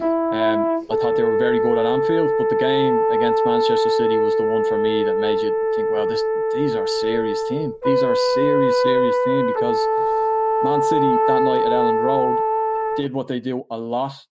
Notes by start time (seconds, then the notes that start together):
0.00 E4
0.89 A4
7.82 B4
9.55 A4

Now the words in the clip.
Um, I thought they were very good at Anfield, but the game against Manchester City was the one for me that made you think, well, this these are a serious team. These are a serious, serious team because Man City that night at Elland Road did what they do a lot.